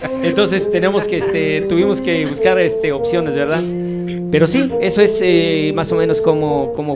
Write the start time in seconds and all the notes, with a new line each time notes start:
0.01 C4
0.59 G#3
1.18 G3
1.77 C4
2.36 A3
2.98 A#3
3.51 F3
4.70 A#3
4.98 A3
5.26 G3
5.87 A3
6.47 A#3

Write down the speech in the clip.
entonces tenemos que, este, tuvimos que buscar este, opciones, ¿verdad? Pero sí, eso es eh, más o menos como, como